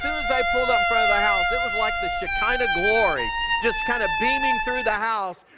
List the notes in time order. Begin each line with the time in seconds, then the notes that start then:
0.00 F5
2.25 G5
3.17 A#5
3.62 A5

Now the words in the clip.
soon as I pulled up in front of the house, it was like the Shekinah glory just kind of beaming through the house